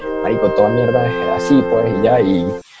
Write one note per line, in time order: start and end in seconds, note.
0.00 0.87 D#3
0.00 0.89 D#4
0.00 0.90 G4
0.00 2.61 C5
0.89 2.62 F3
0.89 2.62 C4
0.89 2.62 A4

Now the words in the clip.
marico, toda mierda es así, pues, y ya, y